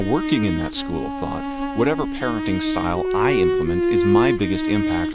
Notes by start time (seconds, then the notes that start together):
0.00 D#4
0.73 C#4
2.20 D#4
2.94 F#4
3.65 F4
4.39 D#4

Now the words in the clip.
working in that school of thought, whatever parenting style I implement is my biggest impact